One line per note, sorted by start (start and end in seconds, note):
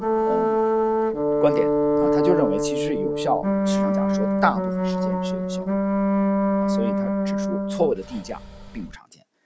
0.00 1.12 A3
1.12 3.39 D3
3.42 4.53 G3
4.53 5.64 F#3
5.64 7.91 G3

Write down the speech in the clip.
呃观点。啊，他就认为其实有效市场假说大部分时间是有效的，啊，所以他指出错误的定价并不常见，